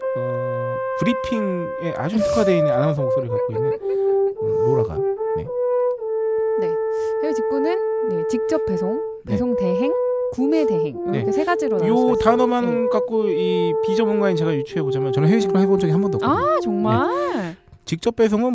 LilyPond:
\new Staff \with { instrumentName = "horn" } { \time 4/4 \tempo 4 = 110 c''1 | d''4. c''8 b'8 a'8 g'4 | a'4 g'8 a'8 b'4 a'4~ | a'1~ |
a'4 b'2 a'4 | f'8 g'8 a'2 b'4 | a'2. g'4~ | g'2 f'2 | }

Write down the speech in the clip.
어, 브리핑에 아주 특화되어 있는 아나운서 목소리를 갖고 있는 어, 로라가 해외 직구는 네, 직접 배송, 네. 배송 대행, 구매 대행 이렇게 네. 세 가지로 나눌 요 수가 있어요. 단어만 네. 갖고 이 비전문가인 제가 유추해 보자면 저는 해외 직구를 해본 적이 한 번도 없거든요. 아 정말 직접 배송은